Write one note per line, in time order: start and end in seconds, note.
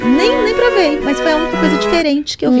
0.00 0.51 B3
0.00 0.51 D#4
0.00 0.97 F#4
0.00 0.50 B4
0.50 1.01 A#3
0.50 1.51 F#4
0.50 1.01 C#5
1.00 1.52 B3
1.00 2.01 B4
1.00 1.51 D#5
1.51 1.75 F#3
1.51 2.01 G#4
1.51 2.01 E5
1.75 2.01 G#3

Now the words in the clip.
Nem, nem provei, mas foi a única coisa diferente que eu vi.